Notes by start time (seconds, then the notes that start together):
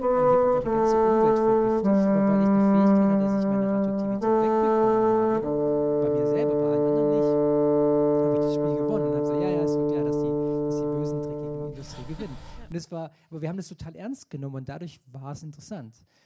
0.00 B3
0.64 A3
1.82 G3
4.20 A3
5.41 D3